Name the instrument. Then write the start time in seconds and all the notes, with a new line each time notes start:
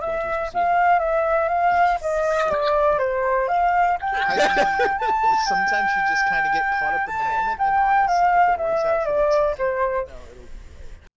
flute
0.00 E5
0.53 F5
0.99 E5
1.48 F5
2.01 D#5
2.50 D5
2.98 C5
3.48 F5
4.00 G5
4.98 A5
5.45 G5
7.06 A5
7.58 G5
8.07 F5
8.57 E5
9.05 D5
9.58 C5